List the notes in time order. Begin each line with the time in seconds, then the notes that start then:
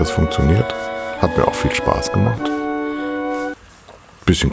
0.00 A#3 F#4 C#5 F#5
0.59 E4
1.15 D4 B4 G#5
1.23 B3
1.78 C#4 E4
2.37 D4 F#4 A4 F#5
2.98 B4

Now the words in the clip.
das funktioniert. Hat mir auch viel Spaß gemacht. Bisschen